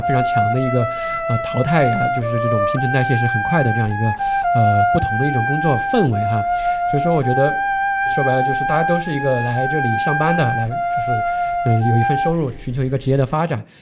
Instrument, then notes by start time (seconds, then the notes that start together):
flute
0.00 F5
0.54 E5
1.65 F5
2.21 D5
2.76 G5
3.88 G#5
4.18 G5
4.43 F5
4.97 G5
6.11 F5
7.21 G5
9.02 G#5
9.55 G5
10.69 F5
11.79 G5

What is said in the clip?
非常强的一个呃淘汰呀，就是这种新陈代谢是很快的这样一个呃不同的一种工作氛围哈。所以说，我觉得说白了就是大家都是一个来这里上班的，来就是嗯有一份收入，寻求一个职业的发展。